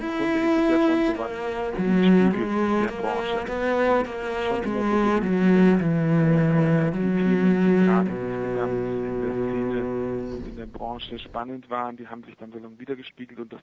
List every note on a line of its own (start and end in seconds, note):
0.00 1.15 E4
1.15 1.73 A#3
1.78 2.31 F#3
2.31 2.88 G#3
2.88 3.46 A#3
3.47 4.05 B3
4.05 4.63 A#3
4.64 5.21 G#3
5.21 5.79 F#3
5.80 6.92 E3
6.92 8.07 F#3
8.09 10.40 B2